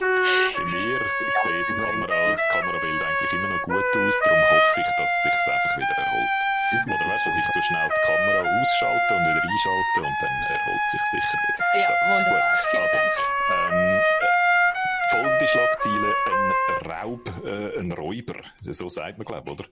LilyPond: \new Staff \with { instrumentName = "trumpet" } { \time 4/4 \tempo 4 = 114 fis'4 cis''2. | dis''8 e''8 cis''2 b'4 | dis''4 f''2 g''4~ | g''4 gis''2 dis''4 |
f''2 ais''4 gis''4~ | gis''2 f''2 | dis''4 cis''4 dis''4 f''4 | fis''8 f''8 dis''4 cis''4 c''4 | }